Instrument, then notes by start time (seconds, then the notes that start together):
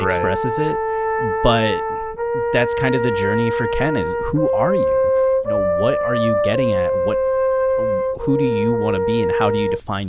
horn
0.00 A4
2.17 A#4
4.36 C5
5.44 D5
6.53 C5
8.19 A#4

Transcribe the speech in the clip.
expresses right. it. But that's kind of the journey for Ken is who are you? You know, what are you getting at? What who do you want to be and how do you define